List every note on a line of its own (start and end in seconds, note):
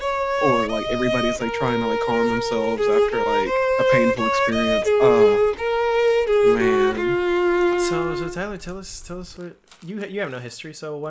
0.00 0.68 C#5
0.68 1.38 D#5
1.39 2.77 A#4
2.77 3.11 G#4
3.11 3.46 A#4
3.46 4.16 C5
4.17 4.52 C#5
4.52 4.84 D#5
4.84 5.54 G#4
5.58 6.26 A#4
6.26 6.60 G#4
6.60 6.95 F#4
6.96 8.36 F4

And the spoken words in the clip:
or like everybody's like trying to like calm themselves after like a painful experience. Ah, man. So so Tyler, tell us tell us what you you have no history, so why